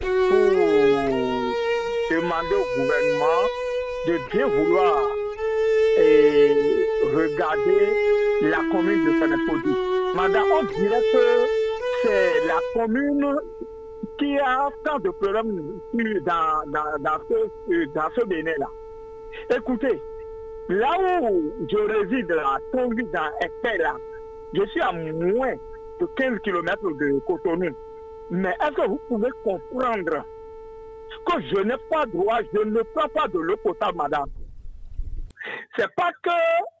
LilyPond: \new Staff \with { instrumentName = "violin" } { \time 4/4 \tempo 4 = 56 fis'8 gis'8 ais'4 b'2 | gis'4 a'2 gis'4 | e'4 fis'8 g'8 a'4 b'4 | a'1~ |
a'1~ | a'1~ | a'1~ | a'1 | }